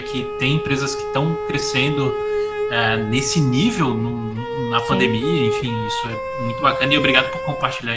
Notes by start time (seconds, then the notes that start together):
0.00 G#4
4.36 A#4
5.21 G#4
5.65 A#4
6.09 C5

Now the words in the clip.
que tem empresas que estão crescendo é, nesse nível no, na Sim. pandemia, enfim, isso é muito bacana e obrigado por compartilhar